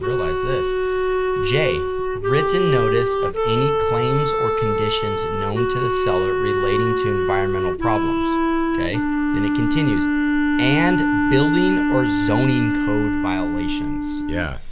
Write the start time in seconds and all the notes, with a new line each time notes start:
0.01 F#4
2.21 G4
3.33 A4
5.53 F#4
7.78 E4
8.89 D4